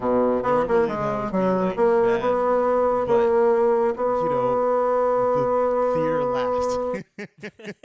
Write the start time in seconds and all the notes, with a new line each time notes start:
0.00 B2
0.42 B3
0.68 A#3
0.87 G#3
1.31 F#3
1.76 A#3
2.20 B3
3.07 A#3
3.95 B3